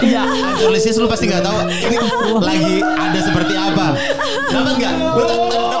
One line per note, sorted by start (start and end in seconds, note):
0.00 0.56 C4
0.56 1.17 A3
1.18 1.79 F3
1.80 2.41 A#3
2.43 3.87 D#4
3.87 4.47 C#4
4.49 5.10 C4
5.12 5.71 A#3